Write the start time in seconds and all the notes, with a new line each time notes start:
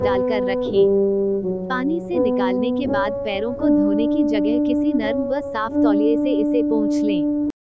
0.00 B3
0.72 G3
1.42 F#3
2.13 B3
2.87 C#4
3.59 D4
5.00 C#4
5.70 D4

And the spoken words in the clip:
डालकर रखें। पानी से निकालने के बाद पैरों को धोने की जगह किसी नर्म व साफ़ तौलिए से इसे पोंछ लें।